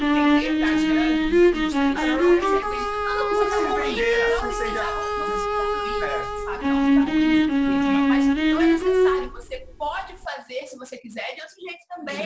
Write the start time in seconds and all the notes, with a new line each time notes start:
0.00 D4
0.43 D#4
1.31 F4
1.53 D#4
1.71 C#4
1.97 D#4
2.19 F4
2.41 G4
2.62 G#4
3.96 A#4
4.39 G#4
6.61 C#4
7.07 D#4
7.48 C#4
8.36 D#4
8.58 E4
8.80 F#4